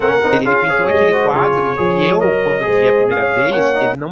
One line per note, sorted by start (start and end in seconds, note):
0.00 0.20 A#3
0.00 0.20 C#4
0.00 0.44 A#4
0.00 0.43 F#5
0.23 0.44 C4
0.23 0.45 D#4
0.44 0.88 C#4
0.44 0.67 F4
0.44 0.66 G#4
0.44 0.88 F5
0.67 1.12 G#4
0.67 1.10 C#5
0.88 1.31 G#3
0.88 1.32 D#5
1.10 1.33 F#4
1.10 1.32 C5
1.31 1.76 C#3
1.31 1.76 F4
1.31 1.76 G#4
1.31 2.19 C#5
1.76 2.22 F3
1.76 2.20 G#4
1.76 2.64 C#5
2.19 2.66 F#3
2.19 2.61 A#4
2.19 3.08 D#5
2.61 3.09 G#3
2.61 3.49 G#4
2.61 3.09 C5
3.09 3.53 C#4
3.09 3.95 C#5
3.09 3.52 F5
3.52 3.95 A#3
3.52 3.74 C#4
3.52 3.95 F#5
3.74 3.95 D#4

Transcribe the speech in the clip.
Ele pintou aquele quadro e, e, eu, quando eu vi a primeira vez, ele não